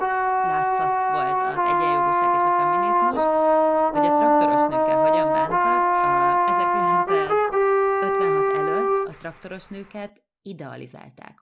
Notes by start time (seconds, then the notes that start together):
0.00 F#4
1.55 F4
3.15 D#4
3.93 D4
4.70 D#4
5.50 F4
7.07 G4
7.28 G#4
7.51 G4